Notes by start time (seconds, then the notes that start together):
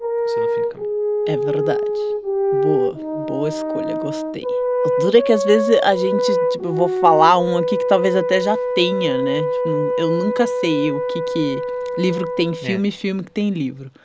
0.00 A#4
0.77 G#4
2.23 G4
2.92 D#4
4.42 B4
5.14 C#5
5.88 B4
6.59 F#4
7.35 B4